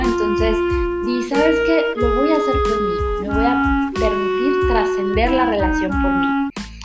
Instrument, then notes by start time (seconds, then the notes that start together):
clarinet
0.00 F4
1.31 A#4
1.95 G#4
3.25 C#4
3.91 F#4
5.22 E4
5.56 D#4
5.87 C#4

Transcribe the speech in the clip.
Entonces, di, ¿sabes qué? Lo voy a hacer por mí, me voy a permitir trascender la relación por mí.